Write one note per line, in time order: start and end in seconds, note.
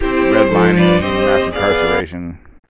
0.00 0.49 C4
0.00 0.51 E4
0.00 0.49 G4
0.00 0.76 C5
0.49 1.00 F3
0.49 1.01 F4
0.49 0.74 A4
0.76 1.00 B4
0.76 1.00 D5
1.00 1.51 C4
1.00 1.50 G4
1.00 1.51 C5
1.00 1.51 D#5
1.50 2.01 B3
1.50 2.01 G#4
1.50 2.01 D5
1.50 2.01 F5